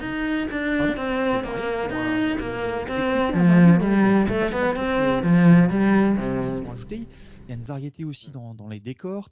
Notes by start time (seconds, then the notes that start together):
0.00 D#4
0.51 D4
0.97 C4
1.43 A#3
1.89 D#4
2.40 A#3
2.88 C4
3.33 F3
3.80 G3
4.28 A3
4.52 B3
4.75 C4
5.22 F3
5.69 G3
6.17 C3